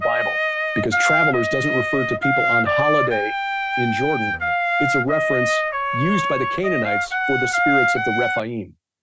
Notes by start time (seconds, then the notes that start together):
0.00 D#5
0.91 F5
1.32 D#5
2.21 F5
2.65 D5
3.10 G5
4.40 F5
5.08 D#5
5.72 C#5
6.63 D#5
6.84 F5
7.10 F#5
7.52 F5
7.96 F#5